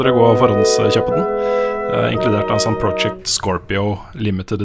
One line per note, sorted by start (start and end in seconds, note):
0.00 0.53 B3
0.00 2.12 B3
0.00 1.06 F#4
0.00 1.06 D#5
0.53 1.06 A3
1.06 2.12 G#3
1.06 2.11 B4
1.06 2.13 E5
2.11 3.20 F#3
2.11 3.18 D#4
2.11 3.16 A#4
2.11 3.18 D#5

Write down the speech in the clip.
dere gå og forhåndskjøpe den. Eh, inkludert av en sånn Project Scorpio Limited